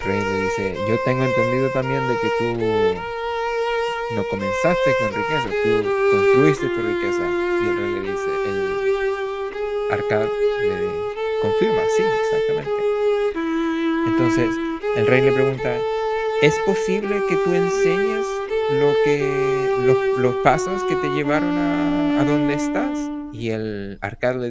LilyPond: \new Staff \with { instrumentName = "violin" } { \time 4/4 \tempo 4 = 82 ais'4 c''4. ais'4 a'8 | ais'2 c''4 ais'8 gis'8 | g'4 f'2 g'4~ | g'4 gis'2~ gis'16 a'8.~ |
a'4~ a'16 gis'4 e'4.~ e'16~ | e'16 gis'4 a'2 g'8.~ | g'4~ g'16 a'4 g'4.~ g'16 | fis'4 d'2. | }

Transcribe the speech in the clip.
rey le dice, yo tengo entendido también de que tú no comenzaste con riqueza, tú construiste tu riqueza. Y el rey le dice, el Arcad le confirma, sí, exactamente. Entonces el rey le pregunta, ¿es posible que tú enseñes lo que, los, pasos que te llevaron a, a donde estás? Y el Arcad le